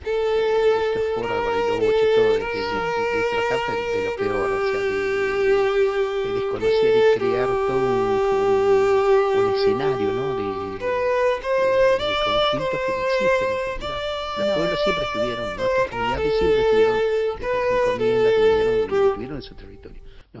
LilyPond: \new Staff \with { instrumentName = "violin" } { \time 4/4 \tempo 4 = 100 a'2 ais'4 a'4 | ais'2. g'4~ | g'2. a'4 | g'1~ |
g'2 b'4 c''4 | d''4 c''2 d''4~ | d''2 c''8 ais'8 a'4~ | a'4 b'4 a'4. g'8 | }